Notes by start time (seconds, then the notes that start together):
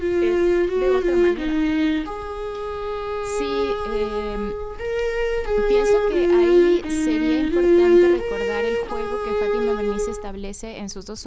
0.00 F4
0.68 F#4
1.02 F4
1.36 D#4
2.05 G#4
4.79 A#4
5.45 G#4
6.12 F4
6.84 D#4
7.51 F4
8.18 A#4
8.89 G#4